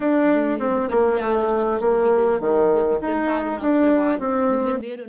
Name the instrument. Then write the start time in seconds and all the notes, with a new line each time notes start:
bassoon
0.00 D4
0.59 C4
0.90 A#3
1.20 A3
1.80 A#3
2.39 D#3
3.00 D#4
3.61 D4
4.19 C4